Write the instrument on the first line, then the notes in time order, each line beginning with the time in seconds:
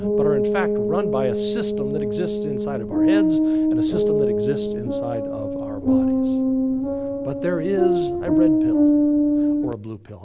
tuba
0.00 G#3
2.91 D#4
3.91 G#3
4.85 C#4
5.85 C4
6.81 C#4
7.76 F4
8.27 D#4
8.72 D4